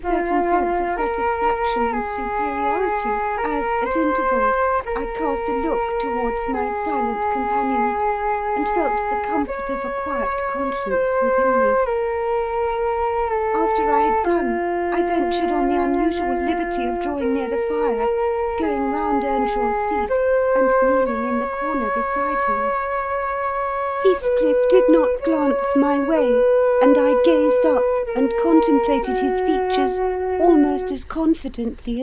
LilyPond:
\new Staff \with { instrumentName = "flute" } { \time 4/4 \tempo 4 = 62 f'4 ais'4 gis'4. ais'8 | c''4 ais'4.~ ais'16 gis'4~ gis'16~ | gis'4.~ gis'16 cis''4. c''8.~ | c''16 ais'4. a'4 f'4~ f'16~ |
f'4.~ f'16 ais'4. gis'8.~ | gis'8. c''4 cis''2~ cis''16~ | cis''4 b'4 cis''4 b'4~ | b'4 ais'4 fis'2 | }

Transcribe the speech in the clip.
certain sense of satisfaction and superiority, as, at intervals, I cast a look towards my silent companions, and felt the comfort of a quiet conscience within me. After I had done, I ventured on the unusual liberty of drawing near the fire, going round Earnshaw's seat, and kneeling in the corner beside him. Heathcliff did not glance my way, and I gazed up and contemplated his features almost as confidently